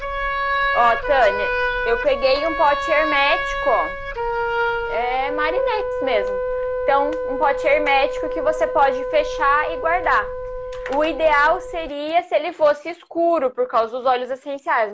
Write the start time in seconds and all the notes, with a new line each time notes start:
0.00 C#5
1.02 B4
2.08 C#5
4.15 A#4
5.17 B4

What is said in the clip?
Ó, Tânia, eu peguei um pote hermético. É Marinex mesmo. Então, um pote hermético que você pode fechar e guardar. O ideal seria se ele fosse escuro, por causa dos óleos essenciais.